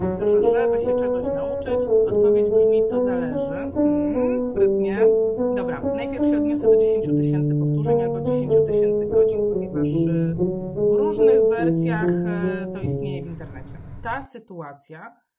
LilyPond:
\new Staff \with { instrumentName = "tuba" } { \time 4/4 \tempo 4 = 145 fis8 gis8 ais4 b4 cis'4 | b8 a8 gis4 a4 b4 | cis'4 d'4 b4 g4 | a4 b4 cis'4 d'4 |
a4 d2 ais4 | b8 a8 gis4 a8 gis8 fis8 d8 | e4 fis4 gis4 a4 | e4 f4 fis4 cis4 | }